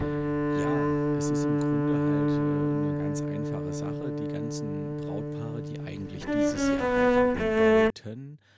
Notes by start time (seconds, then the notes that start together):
0.00 D3
6.27 D4
6.56 C#4
6.79 B3
7.39 A3